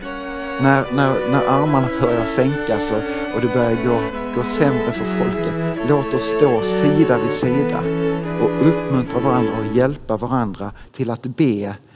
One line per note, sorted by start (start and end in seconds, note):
0.00 0.84 A#3
0.00 0.82 C#4
0.00 0.84 C#5
0.00 0.81 F#5
0.81 1.66 B3
0.81 1.67 F#4
0.81 2.06 B4
0.81 1.64 D5
1.65 2.47 C#4
1.65 2.49 E4
1.65 2.47 E5
2.06 3.29 A4
2.47 2.88 D4
2.47 3.71 D4
2.47 4.11 F#5
2.90 3.29 C#4
3.29 3.70 B3
3.29 4.52 B4
3.71 4.11 A3
3.71 4.12 C#4
4.11 4.94 G#3
4.11 4.92 B3
4.11 5.76 E5
4.52 4.93 A4
4.92 5.36 F#3
4.92 6.56 E4
4.92 5.77 G#4
5.37 5.77 E3
5.76 6.59 A3
5.76 8.20 A4
5.76 6.56 C#5
6.56 7.00 F#3
6.56 7.40 F#4
6.56 6.97 D5
7.00 7.41 D3
7.00 7.41 C#5
7.42 9.06 E3
7.42 7.81 B3
7.42 7.83 B4
7.81 8.22 C#4
7.81 8.24 A4
8.20 9.04 D4
8.20 9.03 G#4
8.20 9.05 B4
9.04 9.88 A2
9.04 9.86 C#4
9.04 9.88 E4
9.04 9.87 A4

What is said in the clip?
När, när, när armarna börjar sänkas och, och det börjar gå, gå sämre för folket, låt oss stå sida vid sida och uppmuntra varandra och hjälpa varandra till att be